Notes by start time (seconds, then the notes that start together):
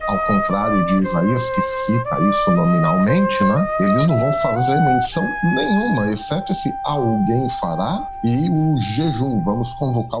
0.00 D#5
0.49 D5
1.03 C5
2.05 D5
2.55 D#5
3.06 C5
3.55 D#5
4.08 E5
4.55 F#5
5.11 G#5
6.11 G5